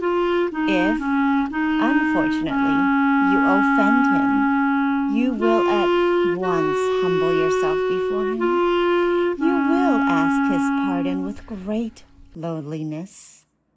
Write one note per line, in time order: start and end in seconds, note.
0.00 0.49 F4
0.51 0.98 D#4
0.98 1.48 C#4
1.50 2.46 D#4
2.46 5.39 C#4
5.39 6.37 F4
6.40 8.37 F#4
8.37 9.36 F4
9.36 11.33 C#4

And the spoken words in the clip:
If, unfortunately, you offend him, you will at once humble yourself before him. You will ask his pardon with great lowliness,